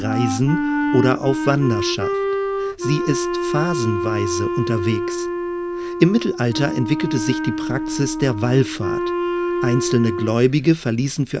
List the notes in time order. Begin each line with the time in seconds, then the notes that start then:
0.00 C4
0.44 D4
1.18 D#4
1.57 F4
1.96 G4
2.78 F4
6.46 D#4
8.79 F4